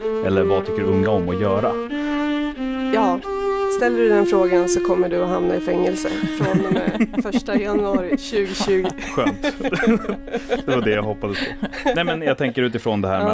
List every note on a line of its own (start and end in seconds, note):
0.00 0.31 A3
0.32 0.64 G3
0.64 1.28 A3
1.28 1.90 A#3
1.90 2.54 D4
2.56 3.20 C4
3.23 3.82 G4
3.82 5.10 F4
5.14 7.02 D#4
7.02 12.13 C#4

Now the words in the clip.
Eller vad tycker unga om att göra? ja, ställer du den frågan så kommer du att hamna i fängelse från och med första januari 2020. Skönt. det var det jag hoppades på. Nej men jag tänker utifrån det här med Ja.